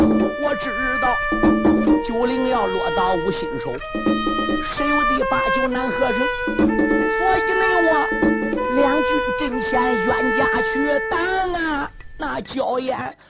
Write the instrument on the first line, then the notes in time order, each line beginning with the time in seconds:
oboe
0.00 D5
1.87 A#4
3.80 D#5
4.75 D5
5.20 C5
5.71 B4
6.67 A4
8.56 B4
9.51 A4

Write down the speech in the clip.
我知道九龄要落到无心手，十有的八九难合成。所以呢，我两军阵前冤家去挡啊，那焦烟